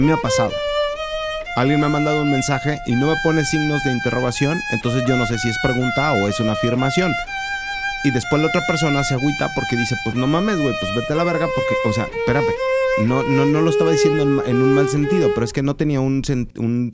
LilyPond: \new Staff \with { instrumentName = "violin" } { \time 4/4 \tempo 4 = 124 ais'8 c''8 d''4 dis''4 f''4~ | f''2 g''2~ | g''4 gis''4 dis''8 f''8 fis''4 | f''4 dis''4 f''4 g''4~ |
g''4 f''2 g''4~ | g''4 dis''2 c''4~ | c''4 ais'4 c''4 ais'4 | gis'2 g'4 gis'4 | }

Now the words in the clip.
mí me ha pasado. Alguien me ha mandado un mensaje y no me pone signos de interrogación, entonces yo no sé si es pregunta o es una afirmación. Y después la otra persona se agüita porque dice, pues no mames, güey, pues vete a la verga porque, o sea, espérame, no, no, no lo estaba diciendo en, en un mal sentido, pero es que no tenía un, un